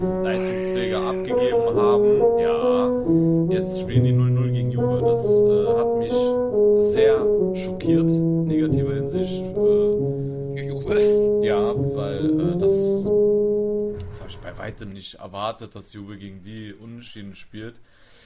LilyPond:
\new Staff \with { instrumentName = "tuba" } { \time 4/4 \tempo 4 = 138 fis2. b8 ais8 | gis4 ais4 b4 e4 | fis4 b,2 b8 ais8 | gis4 ais4 b4 gis4 |
a8 gis8 fis4 e4. dis8 | cis4 fis4 gis4 cis4~ | cis4 gis2 cis4 | dis8 f8 g4 gis2 | }